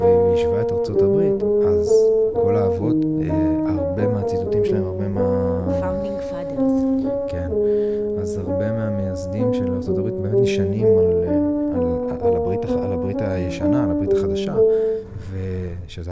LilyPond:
\new Staff \with { instrumentName = "tuba" } { \time 4/4 \tempo 4 = 128 ais2 g4 gis4 | a4 ais4 dis4 dis'4 | cis'8 b8 ais8 gis8 fis4 b4 | cis'2 c'4 cis'4 |
gis2 cis'2 | b4 fis4 g4 a4 | d'4 b4 ais4 b4 | cis'4 d'4 g4 a4 | }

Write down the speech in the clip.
ויישבה את ארצות הברית, אז כל האבות, אה, הרבה מהציטוטים שלהם, הרבה מה... Founding Fathers. כן. אז הרבה מהמייסדים של ארה"ב באמת נשענים על, אה, על, על, הברית, על הברית הישנה, על הברית החדשה, ושזה